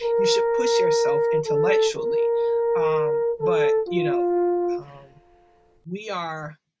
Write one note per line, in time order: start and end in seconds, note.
0.00 1.45 A#4
1.45 1.93 A4
1.95 3.39 A#4
3.39 3.86 A4
3.86 4.83 F4